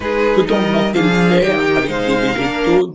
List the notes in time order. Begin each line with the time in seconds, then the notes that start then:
0.00 G#3 D#4 G#4 B4
0.47 G3 A#4 D#5
0.93 F3 D4 G#4 F5
1.41 D#3 D#4 G4 G5
1.87 G#3 C5 F5
2.35 A#3 D4 A#4